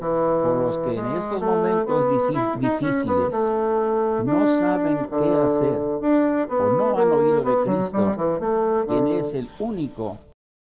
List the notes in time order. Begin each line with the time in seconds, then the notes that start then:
0.00 E3
0.94 G#3
1.39 A3
1.85 B3
2.33 E4
2.62 D#4
2.81 C#4
3.06 B3
3.31 A3
4.24 D4
5.10 D3
6.00 D4
6.48 B3
6.95 A#3
7.43 B3
7.66 F#3
7.92 G3
8.16 E3
8.39 A3
8.85 D3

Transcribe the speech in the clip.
por los que en estos momentos difíciles no saben qué hacer o no han oído de Cristo, quien es el único